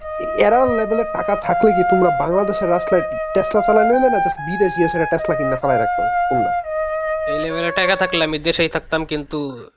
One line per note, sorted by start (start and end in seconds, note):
0.00 1.42 D#5
1.42 2.25 F5
2.29 3.53 D#5
3.53 3.92 F5
3.92 4.34 G5
4.36 5.17 G#5
5.17 5.59 D#5
5.60 6.63 F5
6.63 7.47 D#5
7.48 8.31 C#5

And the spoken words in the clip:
এরা লেভেলের টাকা থাকলে কি তোমরা বাংলাদেশের রাস্তায় টেসলা চালাই লইলে না জাস্ট বিদেশ গিয়ে সেটা টেসলা কিনা ফেলাই রাখতে কোনটা এই লেভেলে টাকা থাকলে আমি দেশেই থাকতাম কিন্তু